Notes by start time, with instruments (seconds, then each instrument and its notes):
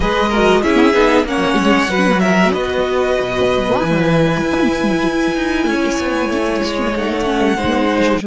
0.00 cello G#3, viola G#4, violin B4 D#5
0.29 viola F#4, violin A#4
0.62 cello C#4, viola E4, violin G#4 E5
0.93 cello B3, viola D#4
1.23 cello A#3, viola C#4, violin F#5
1.29 violin C#5
1.58 cello G#3
1.88 cello F#3, viola F#4, violin B4
2.20 violin A#4 E5
2.52 cello B3, violin B4 D#5
3.20 cello B2
3.78 cello E3, viola E4, violin G#5
4.43 cello E4
5.35 cello D#4
5.66 cello C#4, violin C#5
5.99 cello B3
6.29 cello A3
6.63 cello G#3
6.95 cello A3, viola D#4, violin F#5
7.24 viola C#4
7.56 cello G#3, viola D#4, violin C5